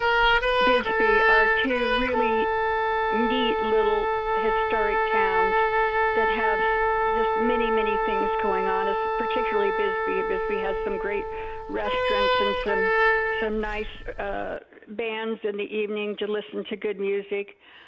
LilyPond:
\new Staff \with { instrumentName = "oboe" } { \time 4/4 \tempo 4 = 142 ais'4 b'4 a'2 | b'4 a'2.~ | a'1~ | a'1~ |
a'1~ | a'1~ | a'1 | b'2 a'2 | }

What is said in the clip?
Bisbee are two really neat little historic towns that have just many, many things going on. It's particularly Bisbee. Bisbee has some great restaurants and some some nice uh, bands in the evening to listen to good music.